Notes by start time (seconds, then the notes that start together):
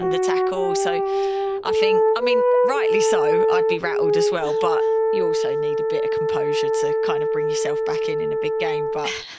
0.00 F#4
0.54 G4
1.65 A4
2.18 B4
2.71 A4
3.81 G#4
4.39 A4